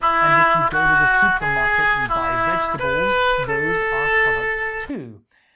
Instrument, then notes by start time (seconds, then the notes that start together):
oboe
0.01 E4
0.72 F#4
1.40 G#4
2.08 E4
2.79 B4
3.47 A4